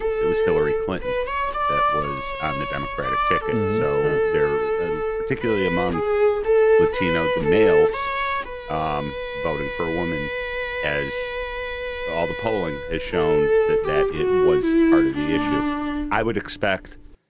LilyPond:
\new Staff \with { instrumentName = "viola" } { \time 4/4 \tempo 4 = 119 a'2 b'8 cis''8 d''4 | cis''2 d''8. a'4~ a'16~ | a'2~ a'8. b'4 gis'16~ | gis'8. a'4 b'4 a'4 cis''16~ |
cis''8. b'2.~ b'16~ | b'1~ | b'2 a'4. g'8 | fis'4 e'4 d'2 | }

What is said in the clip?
it was Hillary Clinton that was on the Democratic ticket. Mm-hmm. Mhm. So Hmm. they're uh, particularly among Latino, the males um, voting for a woman has all the polling has shown that that it was part of the issue. I would expect